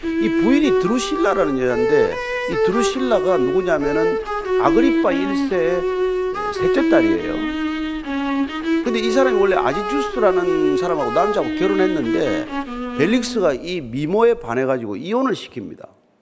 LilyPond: \new Staff \with { instrumentName = "viola" } { \time 4/4 \tempo 4 = 142 e'4. fis'8 g'2 | a'4 b'4 a'8 g'8 fis'4~ | fis'4 a'4 gis'8 fis'8 e'4 | cis'4 fis'2 gis'8 fis'8 |
e'4 dis'2 cis'4 | dis'8 e'8 fis'2 gis'4 | fis'2 gis'4 dis'4~ | dis'8 e'8 dis'8 cis'8 b2 | }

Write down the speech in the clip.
이 부인이 드루실라라는 여자인데 이 드루실라가 누구냐면은 아그리파 1세의 셋째 딸이에요. 근데 이 사람이 원래 아지주스라는 사람하고 남자하고 결혼했는데 벨릭스가 이 미모에 반해가지고 이혼을 시킵니다.